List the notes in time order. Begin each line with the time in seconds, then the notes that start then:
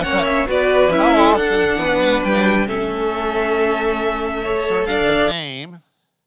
0.00 A#3 C#4 C#5 F#5
0.24 E5
0.46 B3 F#4 B4 D5
0.89 C#4 E4 E5
1.14 A4
1.35 D4 F#5
1.77 B3 B4
2.23 G3 G5
2.67 A3 C#4 A4 E5
4.42 A4 C#5
4.86 D4 D5 F5